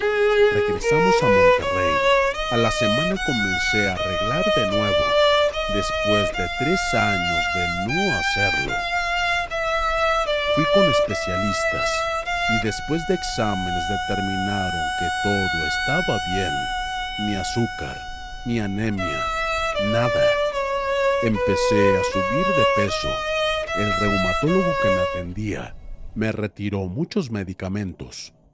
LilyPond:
\new Staff \with { instrumentName = "violin" } { \time 4/4 \tempo 4 = 76 gis'4 ais'8 b'8 cis''4 dis''4 | fis''4 dis''4 d''4 dis''4 | f''2 g''4 f''4 | e''4 d''4 e''4. f''8 |
fis''1~ | fis''1 | e''4 d''4 cis''4 b'4 | cis''4 dis''4 e''4 cis''4 | }